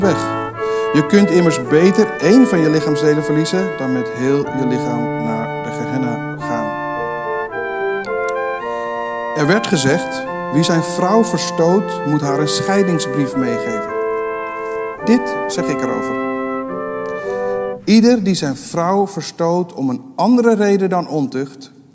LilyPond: <<
  \new Staff \with { instrumentName = "trumpet" } { \time 4/4 \tempo 4 = 108 a'4 cis''4 e''4 d''4~ | d''4 cis''2. | fis''2.~ fis''8 a''8~ | a''4. g''4 f''8 g''8 ais''8~ |
ais''4 g''4. a''4.~ | a''2 d''2 | e''4 c''2 d''4 | e''2 d''2 | }
  \new Staff \with { instrumentName = "horn" } { \time 4/4 e'4 a'4 b'4 a'4 | b'4 a'2.~ | a'2.~ a'8 d''8~ | d''4. g'4 c''4 d''8~ |
d''4. c''2~ c''8~ | c''2 b'2~ | b'4 a'2 g'4~ | g'2 a'4 g'4 | }
  \new Staff \with { instrumentName = "trombone" } { \time 4/4 cis'4 e'2 fis'4 | e'1 | d'2.~ d'8 f'8~ | f'4. e'4 f'4.~ |
f'4. e'4 f'4.~ | f'4 a'4 g'2 | e'2. d'4 | c'2. b4 | }
  \new Staff \with { instrumentName = "tuba" } { \time 4/4 a,4 a4 gis4 fis4 | gis4 a2. | d2.~ d8 d'8~ | d'8 ais8 a8 ais8 g8 a4 ais8~ |
ais4. c'4 f4.~ | f2 g2 | gis4 a2 b4 | c'2 fis4 g4 | }
>>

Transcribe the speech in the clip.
weg. Je kunt immers beter één van je lichaamsdelen verliezen dan met heel je lichaam naar de Gehenna gaan. Er werd gezegd, wie zijn vrouw verstoot, moet haar een scheidingsbrief meegeven. Dit zeg ik erover. Ieder die zijn vrouw verstoot om een andere reden dan ontucht,